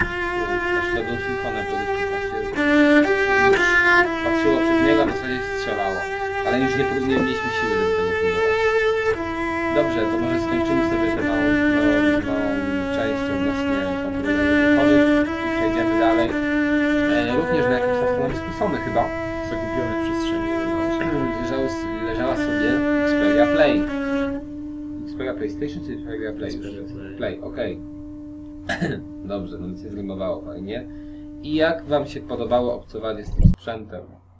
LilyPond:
\new Staff \with { instrumentName = "cello" } { \time 4/4 \tempo 4 = 59 f'4 g'4. d'8 g'8 f'8 | e'4 g'2 a'4~ | a'4 e'2 d'4 | cis'2 d'4 e'4 |
d'4 b4 e'2~ | e'2 d'4. cis'8 | d'1~ | d'1 | }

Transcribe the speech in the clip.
Yy, Znaczy do Ghost Recona peryskop, tak się patrzyło przez niego, a w zasadzie strzelało. Ale już nie, nie mieliśmy siły, żeby tego próbować. Dobrze, to może skończymy sobie tę małą, małą, małą część odnośnie kontrolerów ruchowych i przejdziemy dalej. E, również na jakimś tam stanowisku Sony chyba Zagubione w przestrzeni leżało sobie. leżały, leżała sobie Xperia Play. Xperia PlayStation czy Xperia Play? Xperia? Play. Play, okej. Dobrze, no nic nie zrymowało fajnie. I jak Wam się podobało obcowanie z tym sprzętem?